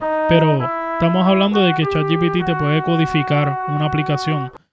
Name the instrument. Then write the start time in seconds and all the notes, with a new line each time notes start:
trombone
0.01 D#4
0.59 E4
1.53 F#4
1.82 G4
2.39 F#4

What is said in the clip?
pero estamos hablando de que ChatGPT te puede codificar una aplicación,